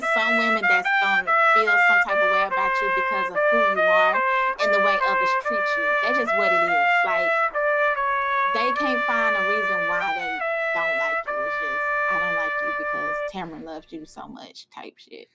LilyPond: \new Staff \with { instrumentName = "trumpet" } { \time 4/4 \tempo 4 = 144 e''4. f''8 g''4 e''4 | f''4 d''4 c''2 | d''4 dis''4 c''4 d''4 | c''4 d''2 e''4 |
f''4 e''4 d''4 cis''4~ | cis''4 d''2. | g''8 fis''8 e''2 d''4~ | d''1 | }